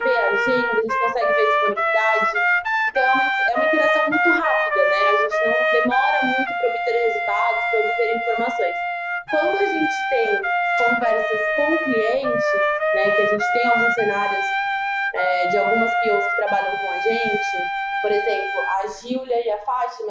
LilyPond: \new Staff \with { instrumentName = "trumpet" } { \time 4/4 \tempo 4 = 102 ais'4. c''8 d''4 e''4 | f''8 a''8 g''4 dis''4 f''8 dis''8 | d''4 dis''4 g''4 f''4~ | f''2.~ f''8. g''16~ |
g''4.~ g''16 f''4 dis''4~ dis''16~ | dis''8. d''4 dis''4 f''4 g''16~ | g''4.~ g''16 f''2~ f''16 | g''1 | }